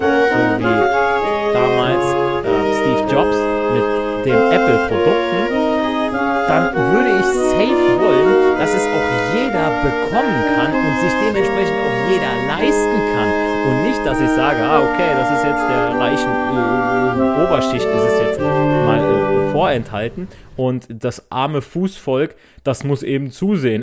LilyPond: <<
  \new Staff \with { instrumentName = "clarinet" } { \time 4/4 \tempo 4 = 98 fis''4 f''4 dis''4 cis''4 | dis''4 c''2 f''4 | cis''4 dis''4 f''4 fis''4 | dis''8 d''8 dis''8 f''2~ f''8~ |
f''8 g''4 gis''4 ais''4.~ | ais''8 gis''2~ gis''8 g''4 | f''2 g''4 f''4 | e''4 d''4 c''4 b'4 | }
  \new Staff \with { instrumentName = "viola" } { \time 4/4 ais'4 gis'8 cis''4 c''8 gis'4 | ais'4 gis'2 c''4 | ais'4. gis'4. fis'4~ | fis'8 f'8 fis'4 b'4. ais'8~ |
ais'4. c''4 cis''4.~ | cis''8 c''2~ c''8 ais'4~ | ais'4. gis'8 g'2~ | g'4 a'4 g'8 fis'8 g'4 | }
  \new Staff \with { instrumentName = "saxophone" } { \time 4/4 cis'8 dis'8 f'16 fis'16 gis'4 fis'8 f'4 | dis'2. c'4 | f'4 dis'4 cis'8 c'8 cis'4 | dis'2.~ dis'8 d'8~ |
d'8 dis'2 ais4.~ | ais8 dis'2.~ dis'8 | d'1 | c'4 a4 d'2 | }
  \new Staff \with { instrumentName = "tuba" } { \time 4/4 ais8 c'8 cis'4 gis4 cis4 | g4 gis2 a4 | ais4 c'4 cis'4 ais4 | b4. ais8 gis4. ais8~ |
ais8 dis'8 d'8 c'4 g4.~ | g8 gis2~ gis8 dis'4 | ais2 b2 | c'4 fis4 d4 g4 | }
>>